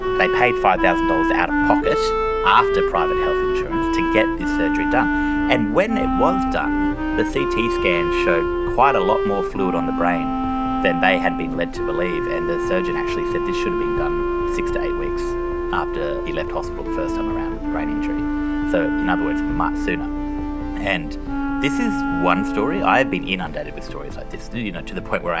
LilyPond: \new Staff \with { instrumentName = "clarinet" } { \time 4/4 \tempo 4 = 82 fis'4 e'4 d'8 a'4 g'8 | fis'4 e'4 d'2 | c'4 d'8 dis'8 f'2 | g'4 c'2. |
f'1~ | f'2. e'4 | d'1~ | d'4 cis'2. | }